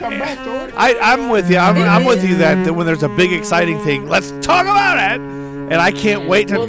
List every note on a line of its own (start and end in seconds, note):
0.00 0.34 C#4
0.35 0.69 C4
0.69 1.37 A#3
1.38 2.06 F3
2.06 2.70 F#3
2.70 4.06 G#3
4.07 6.63 C#3